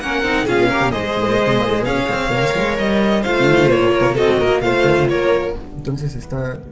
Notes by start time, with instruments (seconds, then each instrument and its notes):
0.00 cello A#3, viola C#4, violin A#4 F#5
0.23 cello C4, viola D#4
0.45 cello C#4, viola F4, violin G#4 F5
0.68 viola G4, violin A#4
0.91 cello G#3, viola G#4, violin C5 D#5
1.84 cello C#4, violin C#5 F5
2.09 cello C4
2.31 cello A#3, viola A#4
2.55 cello G#3
2.78 cello G3, violin D#5
3.21 cello A3, viola F4, violin C5 F5
3.70 cello A#3, violin C#5
3.94 violin A#4
4.13 cello C4, viola F#4, violin A4 D#5
4.39 cello A#3, violin A#4
4.60 cello A3, viola F4, violin C5 F5
5.08 cello A#3, violin A#4 C#5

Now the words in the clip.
que sería como el equivalente a un variador de frecuencia, y el motor de corriente alterna. Entonces está